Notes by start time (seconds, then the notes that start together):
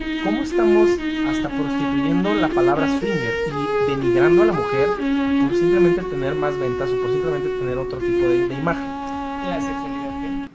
0.00 D#4
0.51 F4
0.98 D#4
1.49 C#4
2.24 D#4
2.51 F4
2.75 C#4
3.01 A#4
3.50 G#4
4.02 F4
4.52 G#4
4.98 C#4
5.49 F4
6.00 F#4
8.00 F4
8.50 C#4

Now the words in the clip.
¿Cómo estamos hasta prostituyendo la palabra swinger y denigrando a la mujer por simplemente tener más ventas o por simplemente tener otro tipo de, de imagen? La sexualidad vende.